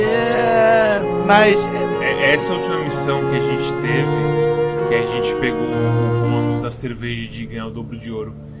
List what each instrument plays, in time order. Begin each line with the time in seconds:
0.00 double bass B2, trombone D#4, violin F#4 B4
0.95 double bass F3, trombone C#4, violin G#4
1.92 double bass F#3, violin A#4
2.38 violin F#4
2.86 double bass C#3, violin F4 G#4
3.82 double bass D3, trombone A#3, violin A#4
4.78 double bass D#3, violin F#4
5.25 violin D#4
5.70 double bass A#2, violin F4
6.21 violin D4